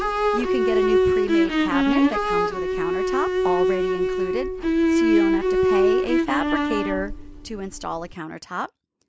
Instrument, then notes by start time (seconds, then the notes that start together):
viola
0.00 G#4
0.44 F#4
1.28 E4
1.48 D#4
1.69 C#4
2.12 G#4
2.51 F#4
4.63 E4
5.41 F#4
6.08 E4
6.26 D4